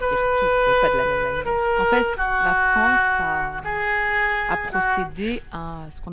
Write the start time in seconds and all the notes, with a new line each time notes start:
0.00 B4
1.45 A#4
2.17 F#4
3.64 G#4
4.72 F#4